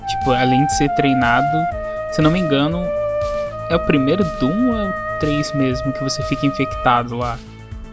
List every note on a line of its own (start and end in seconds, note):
0.00 0.86 G5
0.86 1.71 F5
1.71 2.59 D#5
2.62 3.50 D5
3.50 7.03 D#5